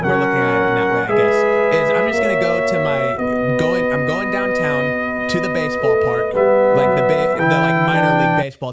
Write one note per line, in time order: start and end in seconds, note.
0.00 1.07 F#3
0.00 1.07 C#4
0.00 1.05 A#4
0.00 1.08 F#5
1.07 2.10 G#3
1.07 2.12 G#4
1.07 2.14 B4
1.07 3.17 E5
2.10 3.16 A#3
2.10 6.32 F#4
2.10 3.17 C#5
3.17 5.80 B3
3.17 8.43 B4
3.17 6.33 D#5
5.80 6.33 A3
6.32 6.85 G3
6.32 7.38 B3
6.32 7.38 E5
6.85 7.36 F#3
7.36 8.41 E3
7.36 7.91 E4
7.36 8.43 G5
7.92 8.43 D4